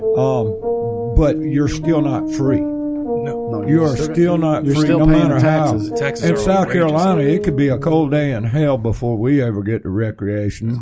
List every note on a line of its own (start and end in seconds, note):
0.00 0.61 A3
0.61 1.21 A#3
1.21 1.81 D#3
1.82 2.43 D#4
2.45 3.05 D4
3.05 4.25 A#3
4.25 4.82 D#3
4.82 5.88 D#4
5.90 6.20 A#3
6.20 6.49 G#3
6.49 7.07 F#3
7.07 7.68 G#3
7.69 8.30 C#3